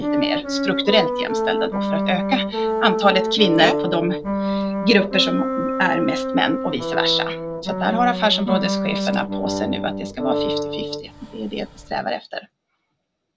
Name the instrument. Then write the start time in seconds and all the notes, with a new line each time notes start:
bassoon
0.00 D4
0.42 C#4
0.84 B3
1.26 A3
1.71 G3
2.51 A3
3.36 D3
4.23 G3
5.09 C4
6.76 E3
7.65 F#3
8.45 G3
9.27 G2
10.16 D3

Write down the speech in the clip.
lite mer strukturellt jämställda då för att öka antalet kvinnor ja. på de grupper som är mest män och vice versa. Så där har affärsområdescheferna på sig nu att det ska vara 50-50. Det är det vi strävar efter.